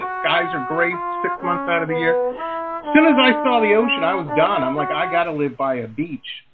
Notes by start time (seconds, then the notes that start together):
0.00 F#4
0.91 F4
1.39 C#4
1.87 B3
2.37 E4
2.84 D4
3.78 C#4
4.28 D4
4.49 E4
4.76 F#4